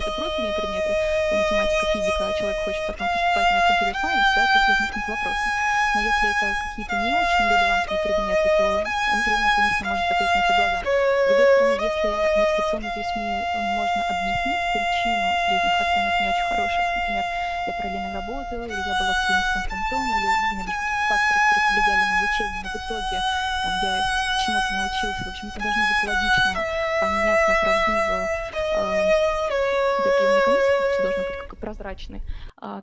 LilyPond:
\new Staff \with { instrumentName = "violin" } { \time 4/4 \tempo 4 = 61 dis''2. f''4 | g''4 gis''2 f''4 | dis''4 gis''4 f''4 cis''4 | dis''4 f''2.~ |
f''2. fis''4 | a''4 gis''2 fis''4~ | fis''2 gis''8 fis''8 e''4~ | e''4 dis''4 cis''2 | }